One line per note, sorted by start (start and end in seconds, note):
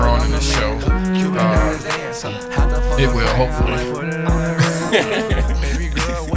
0.01 0.90 C#3
0.92 1.34 F#3
1.34 1.54 F3
1.54 1.76 D#3
1.78 2.21 A#3
2.21 3.52 B3
3.52 3.97 B2
4.00 4.88 E3
4.88 5.33 A3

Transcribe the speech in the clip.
on in the show. Uh, dance, dance. Had to fuck it will, hopefully. I